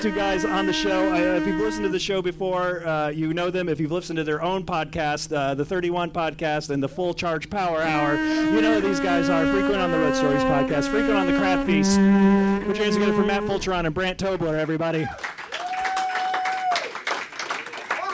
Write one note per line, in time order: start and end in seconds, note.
0.00 1.90 D#4
1.90 7.85 D#3
7.85 8.81 D#4
8.81 9.74 C#4
9.74 10.69 C4
10.70 11.65 C#4
11.65 12.61 G3
12.62 13.58 G#3